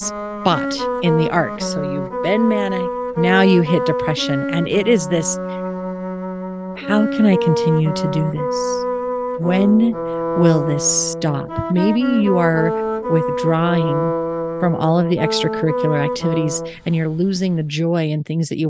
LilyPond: \new Staff \with { instrumentName = "bassoon" } { \time 4/4 \tempo 4 = 115 gis4 cis'8 b8 ais8 gis8 fis4 | b2 ais4 b4 | cis'4 fis2.~ | fis4 cis'4 ais4 fis4 |
b2 b,4 e4~ | e2 e'8 dis'8 cis'8 b8 | a4 b4 e2~ | e4 a4 b4 e4 | }